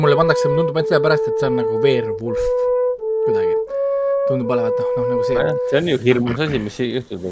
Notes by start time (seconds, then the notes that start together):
0.00 B4
0.75 A4
2.25 B4
2.99 A4
3.67 C#5
4.41 B4